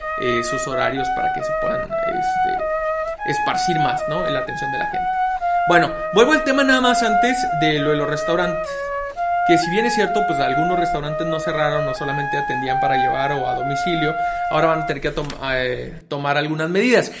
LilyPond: \new Staff \with { instrumentName = "flute" } { \time 4/4 \tempo 4 = 128 dis''4. e''8 fis''4 dis''4 | e''8 fis''4 dis''4 e''16 gis''8. fis''8~ | fis''8 dis''4 gis''4 fis''4 f''8~ | f''8 dis''2 f''4 fis''8 |
f''8 dis''2 cis''4 f''8~ | f''8 gis''4 f''2 dis''8~ | dis''4. gis''4. g''4 | gis''8 fis''8 f''2. | }